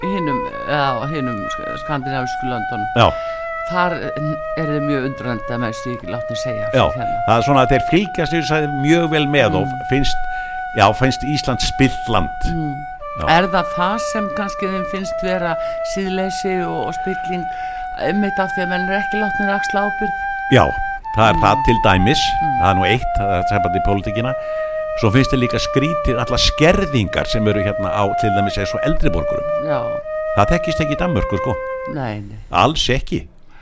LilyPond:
\new Staff \with { instrumentName = "flute" } { \time 4/4 \tempo 4 = 60 b'8 cis''8 dis''4 fis''4 e''4 | dis''4 cis''4 dis''4 f''4 | fis''1~ | fis''4 d''2 e''4 |
fis''2 g''2~ | g''4 a''4 g''4 f''4 | dis''4 d''2 dis''4 | f''8 dis''8 d''4 dis''4 c''4 | }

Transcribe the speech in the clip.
í hinum, eða, hinum skandinavísku löndunum. Já, þar er þið mjög undrandi að með sér ekki láttu segja af já, sér hérna. það er svona að þeir fylgjast mjög vel með Mm. og finnst, já, finnst Ísland spilt land. Mm. Er það það sem kannski þeim finnst vera síðleysi og, og spilling einmitt af því að menn er ekki látnir axla ábyrð Já, það er Mm. það til dæmis. Það er nú eitt, það er sambandi í pólitíkina. Svo finnst þið líka skrítið alla skerðingar sem eru hérna á til dæmis eins og eldriborgurum já, það þekkist ekki í Danmörku sko. Nei, nei. Alls ekki.